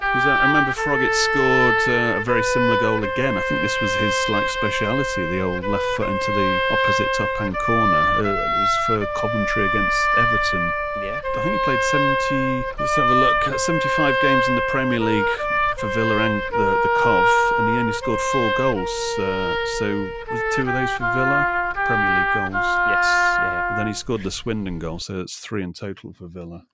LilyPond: \new Staff \with { instrumentName = "oboe" } { \time 4/4 \tempo 4 = 80 g'4 a'2 b'4 | c''2.~ c''8 b'8 | c''2 d''4 e''4 | d''2. c''4~ |
c''4 d''4 c''2 | ais'8 d''8 c''4 ais'2 | c''4 ais'2 a'8 g'8 | f'4 g'4 f'2 | }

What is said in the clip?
Because I I remember Froggatt scored uh, a very similar goal again. I think this was his like speciality, the old left foot into the opposite top hand corner. Uh, it was for Coventry against Everton. Yeah. I think he played 70, let's have a look, uh, 75 games in the Premier League for Villa and the, the Cov, and he only scored four goals. Uh, so was two of those for Villa? Premier League goals. Yes. Yeah. But then he scored the Swindon goal, so it's three in total for Villa.